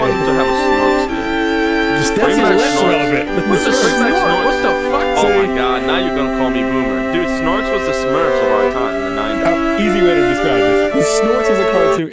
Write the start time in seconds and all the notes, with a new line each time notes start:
0.00 C4 G4 A5
0.56 D4
1.07 C#4 E4 A4 G5
2.18 D4 F5
3.25 B3 G4 G5
4.89 F5
5.42 C4 E5
7.63 G4 C5
8.19 B3
8.70 C#4 E5
9.27 E4
9.81 D4 F4 F5
10.36 G4 D5
10.90 A3 A4 E5
11.44 C#5
11.72 G4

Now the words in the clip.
want them to have a Snorks game. That's Bring back less Snorks. relevant. what is a Bring back? Snorks. What the fuck? Oh my god! Now you're gonna call me boomer, dude. Snorks was the Smurfs of our time in the '90s. Uh, easy way to describe this. The Snorks was a cartoon.